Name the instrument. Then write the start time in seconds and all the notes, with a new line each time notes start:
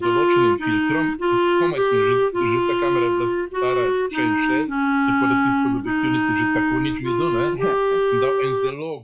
clarinet
0.00 F4
0.58 D#4
1.18 F4
1.74 G4
2.31 F4
3.51 F#4
4.10 D#4
4.67 C#4
5.83 D#4
7.02 F4
7.57 G4